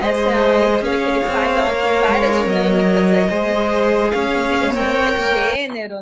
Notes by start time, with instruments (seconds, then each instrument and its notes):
0.00 cello G#3, viola G#4, violin C5 D#5
0.81 cello C#4, violin C#5 F5
1.27 cello C4
1.66 cello A#3, viola A#4
2.07 cello G#3
2.46 cello F#3, violin D#5
3.29 cello G#3, viola G#4, violin C5
4.10 cello C#4, violin C#5 F5
4.74 cello C4, viola A#4, violin G5
5.16 cello A#3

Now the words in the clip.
essa leitura que ele faz, ela tem várias dinâmicas aí inclusive a uhum. dinâmica de gênero,